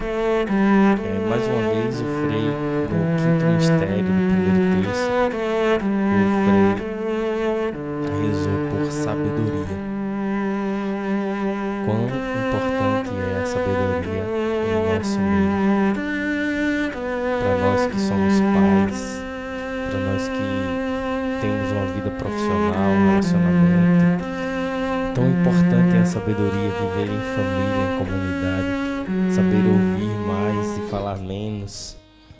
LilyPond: \new Staff \with { instrumentName = "cello" } { \time 4/4 \tempo 4 = 62 a8 g8 a4 d4 e4 | fis4 b8 a8 g4 a4 | d2 g2~ | g8 c'4 b4 a4 g8~ |
g8 d'4 b4 g4 c'8~ | c'2. gis8 g8 | f4 c'4 f4 ais4 | c'4 cis'4 fis4 gis4 | }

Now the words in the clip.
É, mais uma vez, o Frei, no quinto mistério do primeiro terço, o Frei rezou por sabedoria quão importante é a sabedoria em nosso meio. Para nós que somos pais, para nós que temos uma vida profissional, um relacionamento, Tão importante é a sabedoria, viver em família, em comunidade, saber ouvir mais e falar menos.